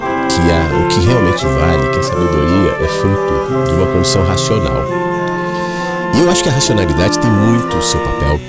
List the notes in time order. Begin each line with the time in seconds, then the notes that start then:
0.00 C4 E4 G4 C5
0.69 F3 F4 A4
1.05 B4 D5
1.38 C3 G4 C5 E5
2.08 F3 A4 D5
2.76 G3 G4 B4
3.48 C3 C5 E5
4.86 F3 F4 A5
6.28 F4
6.65 E4
6.95 D4 D5
7.35 C4
7.67 A#3 A#5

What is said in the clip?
que a, o que realmente vale, que a sabedoria é fruto de uma condição racional. E eu acho que a racionalidade tem muito o seu papel,